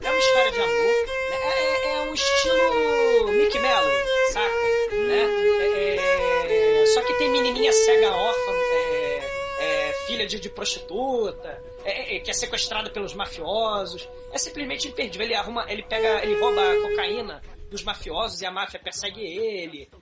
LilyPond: \new Staff \with { instrumentName = "violin" } { \time 4/4 \tempo 4 = 111 c''4 ais'4 c''2 | cis''8 c''8 ais'4 gis'8 cis''4 c''8 | ais'4 gis'2 cis''8 b'8 | a'4 b'4 a'4 b'4~ |
b'4 cis''2 b'4~ | b'1~ | b'1~ | b'4. a'8 gis'2 | }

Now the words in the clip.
É uma história de amor. Né? É, é, é um estilo Mickey Mallory, saca? Né? É, é- Só que tem menininha cega órfã, é, é, filha de, de prostituta, é, é, que é sequestrada pelos mafiosos. É simplesmente imperdível. Ele arruma, ele pega, ele rouba a cocaína dos mafiosos e a máfia persegue ele.